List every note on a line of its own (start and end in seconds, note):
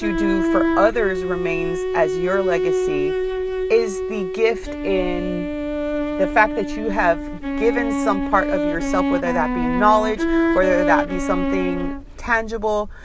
0.00 0.92 E4
0.93 4.62 F#4
4.64 7.41 D4
7.41 8.31 C#4
8.31 8.77 D4
8.78 9.22 C#4
9.22 10.15 B3
10.18 10.61 E4
10.61 11.07 D4
11.07 12.00 C#4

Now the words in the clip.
you do for others remains as your legacy is the gift in the fact that you have given some part of yourself whether that be knowledge whether that be something tangible